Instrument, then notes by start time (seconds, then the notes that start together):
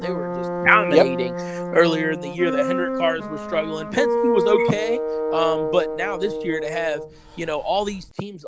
bassoon
0.00 F3
2.36 C4
3.18 G#3
3.94 A#3
4.72 D#3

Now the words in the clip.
They were just dominating yep. earlier in the year. The Hendrick cars were struggling. Penske was okay, um, but now this year to have you know all these teams